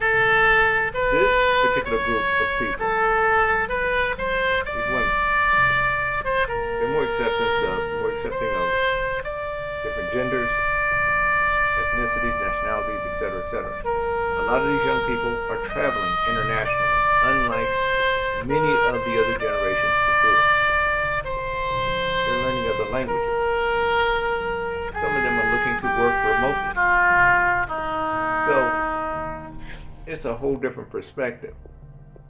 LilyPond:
\new Staff \with { instrumentName = "oboe" } { \time 4/4 \tempo 4 = 65 a'4 b'4 cis''4 a'4 | b'8 c''8 d''4.~ d''16 c''16 ais'4~ | ais'4 c''4 d''2~ | d''2. ais'4~ |
ais'4 dis''4 d''4 c''4 | ais'8 c''8 d''2 c''4~ | c''4 ais'2 gis'4 | g'4 f'4 dis'2 | }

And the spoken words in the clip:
this particular group of people, these women, they're more acceptance of more accepting of different genders, ethnicities, nationalities, etc., etc. A lot of these young people are traveling internationally, unlike many of the other generations before. They're learning other languages. Some of them are looking to work remotely. So it's a whole different perspective.